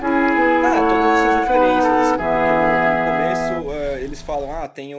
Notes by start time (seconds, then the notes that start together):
0.00 C#4 E4 G#4 G#5
0.34 B3
0.71 A3 C#5 F#5
1.46 B3 D#4 B4
1.82 A4
2.17 E3 B3 G#4 E5